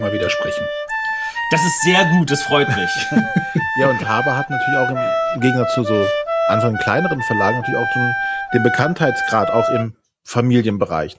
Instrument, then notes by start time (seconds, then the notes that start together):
clarinet
0.00 D5
0.88 A5
1.34 A#5
1.78 A5
2.27 G5
3.56 A5
4.03 G5
4.48 F#5
4.93 E5
5.39 F#5
5.59 E5
5.83 D5
6.25 E5
6.72 F#5
6.93 G5
7.17 A5
7.61 G5
8.48 F#5
8.99 G5
9.39 E5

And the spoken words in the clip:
mal widersprechen. Das ist sehr gut, das freut mich. ja, und Haber hat natürlich auch im, im Gegensatz zu so Anfang kleineren Verlagen natürlich auch so den Bekanntheitsgrad auch im Familienbereich.